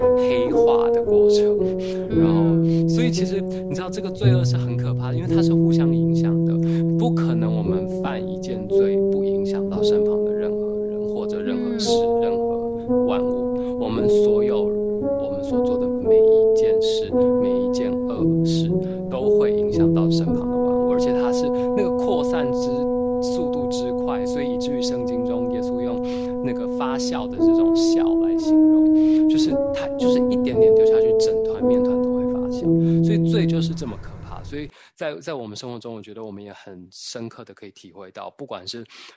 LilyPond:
\new Staff \with { instrumentName = "tuba" } { \time 4/4 \tempo 4 = 57 b8 ais8 gis8 fis8 e4 fis4 | b,4 e2~ e16 fis8.~ | fis16 g4 gis2 ais8.~ | ais16 b4 gis4 cis'8 b8 a8.~ |
a16 b4 e8 fis8 gis8 e8 b8.~ | b1~ | b2 e'4 dis'4 | cis'8 b8 a4 b4 e4 | }